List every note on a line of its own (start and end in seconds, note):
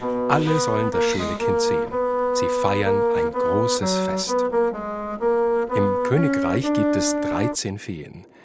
0.00 0.45 B2
0.45 0.91 B3
0.91 1.15 A#3
1.17 1.39 G#3
1.39 1.86 A#3
1.90 2.83 B3
2.83 3.31 A#3
3.32 3.79 B3
3.80 4.26 F#3
4.26 4.49 B3
4.51 4.72 A#3
4.72 5.19 G#3
5.19 5.67 A#3
5.68 6.12 B3
6.12 6.59 C#4
6.62 7.55 D4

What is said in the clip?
Alle sollen das schöne Kind sehen. Sie feiern ein großes Fest. Im Königreich gibt es 13 Feen.